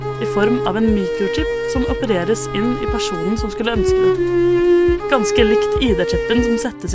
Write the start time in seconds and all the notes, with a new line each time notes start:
0.00 G#4
0.82 A#4
2.06 G#4
3.75 F#4
4.16 F4
4.98 G#4
5.83 A#4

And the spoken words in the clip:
i form av en mikrochip som opereres inn i personen som skulle ønske det. Ganske likt ID-chipen som settes